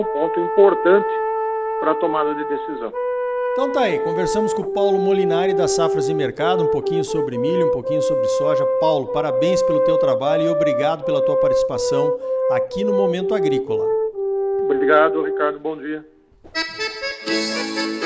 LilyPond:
\new Staff \with { instrumentName = "horn" } { \time 4/4 \tempo 4 = 123 a'1~ | a'2 b'2 | a'4. g'2~ g'8~ | g'4 a'4 g'8 a'8 b'4 |
c''2~ c''8 b'8 c''4~ | c''4 d''4. c''4. | b'4 c''4 b'4 g'4 | a'4 g'2. | }